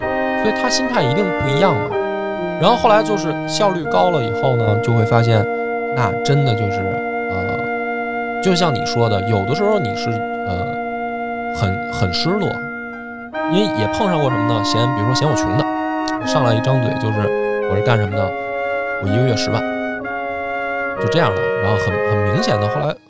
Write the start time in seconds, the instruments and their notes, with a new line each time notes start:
0.00 tuba C4, trombone D#4, horn G4, trumpet D#5
0.93 tuba A#3, trombone D4, horn A#4, trumpet F5
1.43 tuba G#3
1.90 tuba G3, trombone D#4, trumpet G5
2.37 tuba F3
2.85 tuba D#3
3.81 tuba A#3, trombone D4, trumpet F5
13.32 trombone D#4, tuba D#4, trumpet G5
14.27 tuba D4, trombone F4, trumpet A#5
15.24 tuba D#4, trombone F#4, horn D#5
16.19 tuba C4, trombone D#4, trumpet G#5
17.12 tuba G#3, trombone G#4, horn C5
17.62 trumpet F#5
18.10 tuba C#4, horn C#5, trumpet F5
19.04 tuba C4, horn D#5, trumpet F#5
19.99 tuba C#4, horn C#5, trumpet F5
20.96 tuba F#3, trombone A#4, trumpet D#5
21.89 tuba G#3, trombone G#4, horn C5
22.36 trombone F#4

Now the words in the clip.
所以他心态一定不一样嘛。然后后来就是效率高了以后呢，就会发现，那真的就是呃，就像你说的，有的时候你是呃很很失落，因为也碰上过什么呢？嫌比如说嫌我穷的，上来一张嘴就是我是干什么的，我一个月十万，就这样的。然后很很明显的，后来